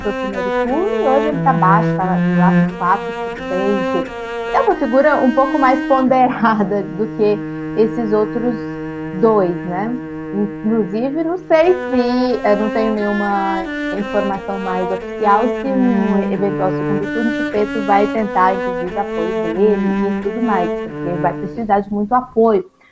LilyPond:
\new Staff \with { instrumentName = "cello" } { \time 4/4 \tempo 4 = 89 c'8 b8 a4 e4 f4 | ais4 c'4 ais4 dis'4~ | dis'4 dis2.~ | dis1~ |
dis4~ dis16 b4 c'4 f'8 e'16~ | e'16 d'8 c'8 ais4 a4 g8.~ | g16 d4 d'8. cis'4 b4 | a4 g4 a4 d4 | }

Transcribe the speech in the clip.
para o primeiro turno, e hoje ele está baixo, está lá para os 4%. É uma figura um pouco mais ponderada do que esses outros dois, né? Inclusive, não sei se, eh, não tenho nenhuma informação mais oficial se no eventual segundo turno se o Petro vai tentar, inclusive, apoio dele e tudo mais, porque vai precisar de muito apoio.